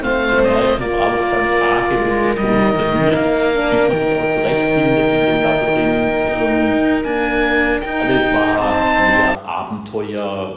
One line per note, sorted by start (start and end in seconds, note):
0.00 0.77 A3
0.00 0.78 C4
0.00 0.81 C5
0.00 0.42 F5
0.43 0.79 D#5
0.77 1.94 A#3
0.77 2.37 F4
0.77 8.58 A#4
0.77 2.35 D5
1.97 2.36 G#3
2.35 2.75 G3
2.35 3.53 D#4
2.35 3.13 D#5
2.75 3.13 D#3
3.13 3.92 A#3
3.13 3.88 F5
3.53 3.91 D4
3.88 6.25 D#3
3.88 7.02 D#4
3.88 7.00 G5
6.27 7.04 D#4
7.04 7.80 A#3
7.04 7.82 D4
7.04 7.80 G#5
7.80 9.35 D#4
7.80 8.58 D#4
7.80 8.58 G5
8.58 9.35 C4
8.58 9.35 C5
8.58 9.35 A5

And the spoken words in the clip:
sich zu merken, braucht dann Tage, bis das funktioniert, bis man sich auch zurechtfindet in dem Labyrinth. Ähm, also es war mehr Abenteuer,